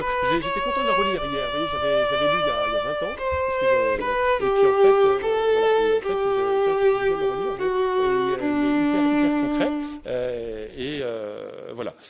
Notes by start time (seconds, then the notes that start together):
0.00 B4
0.41 C#5
1.16 D5
3.18 C5
4.00 B4
4.40 G4
5.22 A4
6.03 G4
7.59 F#4
8.39 D4